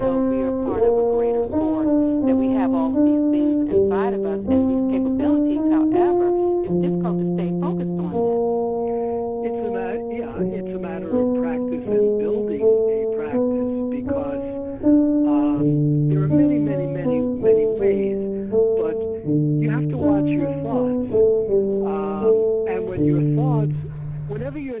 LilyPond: \new Staff \with { instrumentName = "tuba" } { \time 4/4 \tempo 4 = 81 c'4 ais4 dis'8 d'8 c'4 | d'4 g4 c'4 d'8 dis'8 | f'4 f2 ais4~ | ais2 fis4 b4 |
gis4 a4 b4 cis'4 | d'4 d4 d'8 cis'8 b8 a8 | g4 a4 d4 d'8 cis'8 | b8 a8 g4 a4 d4 | }